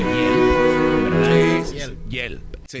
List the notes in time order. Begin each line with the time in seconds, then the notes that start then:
0.00 B2 D#4 F#4 B4
0.52 D#3 B3
1.09 E3 G#4
1.39 E4